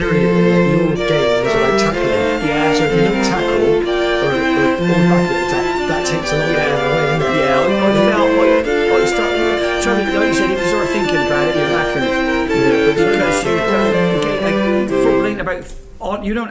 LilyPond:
<<
  \new Staff \with { instrumentName = "violin" } { \time 4/4 \tempo 4 = 125 c''2 d''4 e''4 | f''1 | g''2 a''2~ | a''4 g''4 f''4 e''4 |
d''4 c''4 f''2 | g''2 a''2 | g''2 a''8 g''8 f''4 | e''4 d''2 c''4 | }
  \new Staff \with { instrumentName = "violin" } { \time 4/4 a'2 ais'2 | c''4 ais'4 a'8 ais'8 c''8 a'8 | d''4 c''2. | d''2. c''4~ |
c''8 b'8 c''8 b'8 a'4 d''4~ | d''4 c''2 d''4~ | d''4 c''8 ais'8 a'4. b'8 | c''2 b'4 g'4 | }
  \new Staff \with { instrumentName = "viola" } { \time 4/4 f'2. g'4 | f'8 dis'8 d'4 c'4 f'4~ | f'4 e'4 f'2~ | f'4 g'2.~ |
g'8 f'8 e'4 f'2~ | f'4 e'4 f'2~ | f'4 e'2 f'8 g'8 | a'2 g'8 f'8 e'4 | }
  \new Staff \with { instrumentName = "cello" } { \time 4/4 f2 ais4 a8 g8 | a4 ais4 f8 g8 a4 | ais4 c'4 f4 f'8 e'8 | d'8 c'8 b2 c'4 |
g4 a4 d'8 c'8 ais8 a8 | ais8 g8 c'4 f'8 e'8 d'8 c'8 | ais4 c'4 cis'4 d'4 | a8 g8 f8 d8 g4 c4 | }
>>